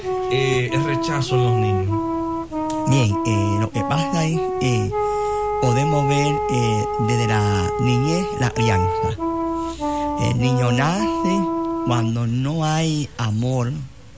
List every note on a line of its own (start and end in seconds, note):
0.00 0.61 F#4
0.65 1.24 E4
1.24 1.85 F#4
1.85 2.45 E4
2.47 3.07 D#4
3.07 3.67 E4
3.68 4.29 C#4
4.29 4.88 F#4
4.88 8.51 G#4
8.52 9.13 A4
9.14 9.75 E4
9.75 10.34 D4
10.34 10.94 B3
10.94 12.15 E4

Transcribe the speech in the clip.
eh, el rechazo en los niños? Bien, eh, lo que pasa es que podemos ver eh, desde la niñez la crianza. El niño nace cuando no hay amor,